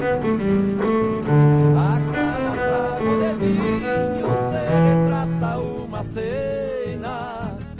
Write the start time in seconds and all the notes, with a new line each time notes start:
0.00 B3
0.22 A3
0.38 G3
0.84 A3
1.27 D3
2.13 D4
2.32 C4
2.55 B3
2.99 A3
3.38 G3
3.63 A3
3.81 B3
4.26 B2
4.68 E3